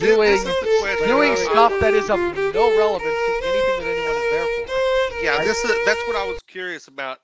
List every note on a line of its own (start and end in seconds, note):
0.00 0.21 A4
0.24 0.44 A#4
0.44 0.63 C5
0.63 0.85 A4
0.86 1.49 A#4
1.49 1.68 G#4
1.68 2.11 G4
2.11 2.33 F4
2.35 2.53 G4
2.53 2.95 A4
2.98 3.41 A#4
3.41 3.80 C5
3.80 4.65 A#4
4.67 5.09 C5
5.09 6.37 A#4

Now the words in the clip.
This Doing- is the question. doing I- I stuff wanna- that is of no relevance to anything that anyone is there for. Yeah, this is that's what I was curious about.